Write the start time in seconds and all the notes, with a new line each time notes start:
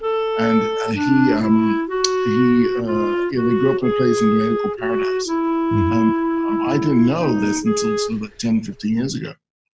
0.00 A4
0.94 D4
1.40 E4
1.87 F#4
2.83 F4
3.33 F#4
3.80 G#4
4.77 F#4
5.25 E4
7.15 D#4
7.62 G#4